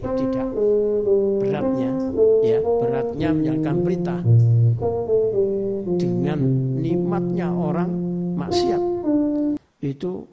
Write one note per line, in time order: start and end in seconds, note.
0.03 0.55 C4
0.55 1.04 G#3
1.04 1.57 G3
1.60 2.13 C4
2.16 2.63 A3
2.63 3.16 A#3
3.19 3.70 D#3
3.70 4.23 F3
4.23 4.76 A#2
4.81 5.07 A#3
5.07 5.32 A3
5.32 5.85 G3
5.86 6.38 F3
6.38 6.88 C3
6.88 8.47 F3
8.50 9.03 F4
9.03 9.56 D4